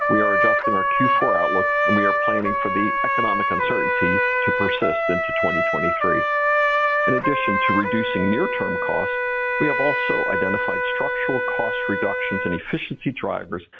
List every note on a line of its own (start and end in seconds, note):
0.00 0.60 D5
0.62 1.21 C#5
1.21 2.41 D5
2.44 3.58 C#5
3.58 4.78 B4
4.81 5.99 E5
5.99 7.19 D5
7.23 7.83 C5
7.83 12.63 B4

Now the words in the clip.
We are adjusting our Q4 outlook, and we are planning for the economic uncertainty to persist into 2023. In addition to reducing near-term costs, We have also identified structural cost reductions and efficiency drivers.